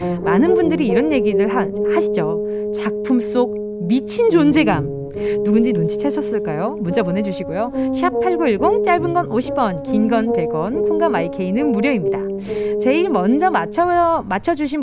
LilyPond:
\new Staff \with { instrumentName = "tuba" } { \time 4/4 \tempo 4 = 140 f8 g8 a8 f8 ais8 gis8 g4 | gis1~ | gis2 e8 dis8 cis4 | gis1 |
cis'2 c'4 ais4 | gis4 cis4 cis'4 c'4 | ais4 gis4 cis'4 ais4 | g4 gis2. | }